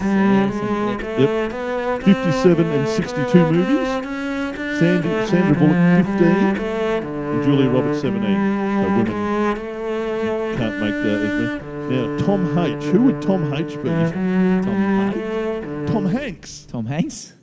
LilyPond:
\new Staff \with { instrumentName = "cello" } { \time 4/4 \tempo 4 = 119 g4 gis4 a4 b4 | c'4 a4 b4 c'4 | cis'4 d'4 a8 g8 f4 | g4 a4 d2 |
g2 gis4 a4~ | a4 d'2 d4~ | d2.~ d8 e8 | fis4 g4 a4 d4 | }